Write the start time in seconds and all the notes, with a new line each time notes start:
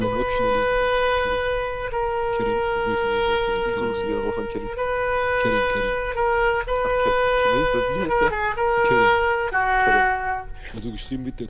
0.00 B4
1.92 A#4
4.77 B4
6.15 A#4
6.67 B4
8.09 A#4
8.30 G#4
8.56 A#4
9.52 F#4